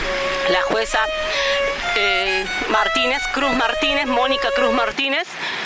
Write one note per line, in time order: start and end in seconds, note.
0.02 0.89 C#5
0.89 1.33 D#5
1.33 1.78 C#5
1.81 2.25 F5
2.25 2.44 G#5
2.44 2.67 F#5
2.70 3.13 E5
3.13 3.35 F#5
3.40 3.58 E5
3.58 4.03 D#5
4.05 4.93 C#5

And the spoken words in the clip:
la jueza eh, Martínez, Cruz Martínez, Mónica Cruz Martínez,